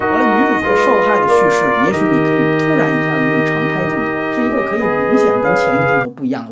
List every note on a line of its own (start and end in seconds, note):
0.00 0.62 D#4
0.00 0.62 F#4
0.00 0.62 A#4
0.00 1.28 D#5
0.63 1.27 G#3
0.63 1.90 F4
0.63 1.28 B4
1.27 1.91 A#3
1.27 4.78 A#4
1.27 1.91 D5
1.91 3.83 D#3
1.91 4.78 G4
1.91 5.42 D#5
3.83 4.47 D#4
4.50 4.81 C#4
4.78 5.10 B3
4.78 6.05 G#4
4.78 6.05 B4
5.10 5.42 G#3
5.43 5.75 C#4
5.43 6.05 F5
5.75 6.05 C#3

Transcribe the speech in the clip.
完了，女主角受害的叙事，也许你可以突然一下子用长拍镜头，是一个可以明显跟前一个镜头不一样的。